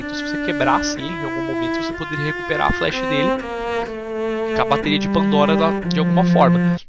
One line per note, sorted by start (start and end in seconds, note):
0.00 0.97 D4
0.99 1.93 E4
1.93 2.90 F4
2.92 3.40 C4
3.40 3.86 A#3
3.86 4.83 A3
4.85 5.82 G3
5.83 6.77 F3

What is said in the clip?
Então, se você quebrasse ele em algum momento, você poderia recuperar a flash dele com a bateria de Pandora da, de alguma forma.